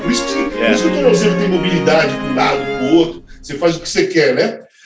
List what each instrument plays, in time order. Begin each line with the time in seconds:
0.00 cello A#3, viola C#4, violin F4 C#5
0.27 violin G4
0.50 cello G#3, viola D#4, violin G#4 C5
0.77 cello F#3
0.99 cello F3, viola C#4, violin C#5
1.50 cello F#3, violin A#4 D#5
1.97 cello G#3, viola C4, violin G#4
2.50 cello C#3, viola G#3, violin F5